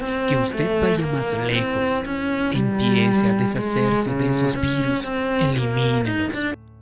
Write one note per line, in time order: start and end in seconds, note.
0.00 0.50 C4
0.52 0.99 A3
0.99 1.50 A#3
1.54 2.04 C4
2.05 2.54 C#4
2.54 3.55 G3
3.56 4.06 G#3
4.06 4.54 C#3
4.54 5.04 C#4
5.04 5.54 C4
5.57 6.05 A#3
6.05 6.30 D#4
6.33 6.54 D4